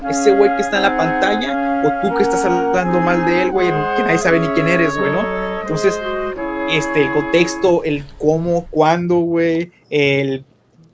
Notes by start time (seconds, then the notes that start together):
0.00 C#4 G#4 F5
0.70 C4 D#4 F#5
1.41 C#4 F5
2.08 A#3 A#4 F#5
2.79 C4 D#4 G#4 G#5
3.50 G#3 G#4 F#5
3.57 C5
4.20 C#4 C#5 E5
4.92 F#3 A4 D#5
5.62 G#3 G#4 C5
6.00 F#4
6.33 C#3 E4 G#4 C#5